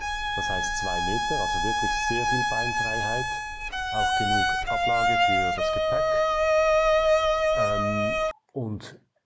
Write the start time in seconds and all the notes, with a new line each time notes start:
0.00 G#5
3.71 F#5
4.66 F5
5.57 D#5